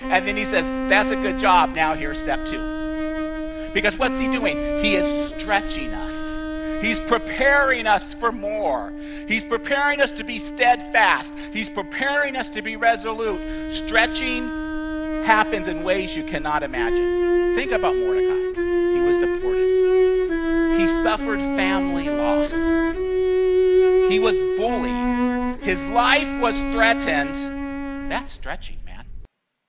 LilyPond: \new Staff \with { instrumentName = "viola" } { \time 4/4 \tempo 4 = 68 c'2 dis'2~ | dis'8 c'8 d'4 dis'2~ | dis'4 d'2.~ | d'2. dis'4~ |
dis'2. f'4 | fis'4 f'4 fis'4 e'4 | cis'4 d'8 e'8 fis'2 | b4 cis'2. | }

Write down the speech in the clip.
And then he says, That's a good job. Now here's step two. Because what's he doing? He is stretching us. He's preparing us for more. He's preparing us to be steadfast. He's preparing us to be resolute. Stretching happens in ways you cannot imagine. Think about Mordecai. He was deported, he suffered family loss, he was bullied, his life was threatened. That's stretching, man.